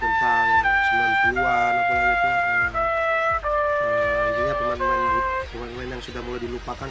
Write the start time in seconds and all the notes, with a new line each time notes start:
0.00 A5
0.63 G5
1.35 F5
2.73 E5
3.43 D5
4.79 C5